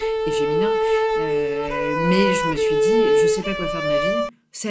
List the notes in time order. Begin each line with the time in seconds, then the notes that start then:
0.00 A4
1.69 B4
2.55 A4
3.43 D5